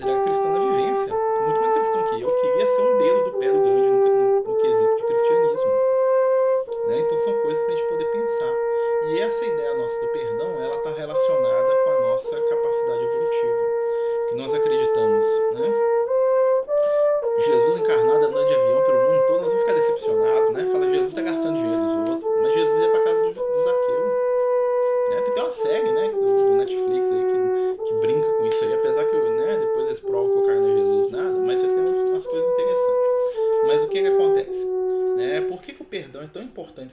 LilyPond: \new Staff \with { instrumentName = "horn" } { \time 4/4 \tempo 4 = 54 g'4 a'4 b'4 g'4 | a'8 ais'8 c''4 ais'2~ | ais'2 c''4 ais'4~ | ais'4 a'4 ais'8 c''8 d''8 ais'8 |
a'8 c''4 ais'8 a'8 fis'8 e'4 | a'4 b'2 a'8 g'8 | fis'4 a'2 g'4 | fis'4 b'4 a'8 g'8 fis'4 | }